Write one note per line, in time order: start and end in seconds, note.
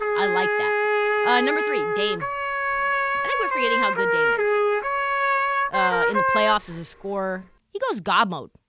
0.00 2.19 G#4
2.20 3.50 C#5
3.50 3.94 C5
3.96 4.38 A#4
4.38 4.81 G#4
4.82 5.70 C#5
5.73 5.91 C5
5.91 6.13 A#4
6.14 6.58 C5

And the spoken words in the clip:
I like that. Uh, number three, Dame. I think we're forgetting how good Dame is. Uh, in the playoffs as a scorer, he goes God mode